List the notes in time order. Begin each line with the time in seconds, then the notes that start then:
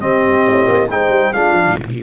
0.00 C4 G4 D#5
0.68 A#3
0.89 G#3 D#4 C5 G5
1.08 G3
1.32 G#3 D4 F4 F5
1.52 F3